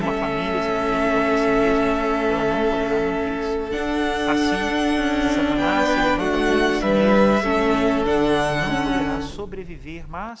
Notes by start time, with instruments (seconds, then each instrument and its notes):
0.00 cello A3, viola C#4, violin A4 E5
3.70 viola D4, cello D4, violin F#5
4.97 cello C#4
5.56 cello B3, violin B4 G5
6.18 cello A3, violin F#4 F#5
6.81 cello G3, violin B4 E5
7.42 cello A3, viola C#4, violin A4
8.05 cello D3, viola D4, violin F#5
8.67 viola C#4